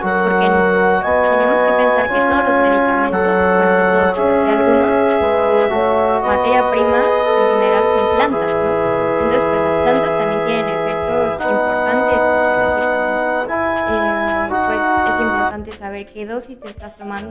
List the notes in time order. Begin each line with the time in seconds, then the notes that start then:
0.00 F#3 F#4 A#4 F#5
1.01 B3 D#5 G#5
2.07 C#4 F4 C#5
3.11 F#3 A4 F#5
4.15 C#4 G#4 E5
5.20 G#3 B4
5.69 A3 F#4 C#5
6.20 B3 B4 D#5
6.75 G#4
7.25 A4
8.30 E3 G#4 E5
11.38 B3 D#4 F#5
13.47 E4 G#5
14.48 D#4 F#4 F#5